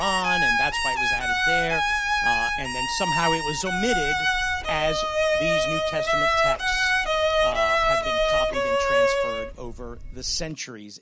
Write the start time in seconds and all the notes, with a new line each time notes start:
0.00 A#5
0.24 G#5
0.72 A#5
0.96 G#5
1.20 F#5
1.69 G#5
2.64 A#5
3.65 F#5
4.64 D#5
6.06 E5
6.59 F#5
7.05 D#5
7.55 E5
8.02 D#5
8.53 C#5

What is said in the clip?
on, and that's why it was added there. Uh, and then somehow it was omitted as these New Testament texts uh, have been copied and transferred over the centuries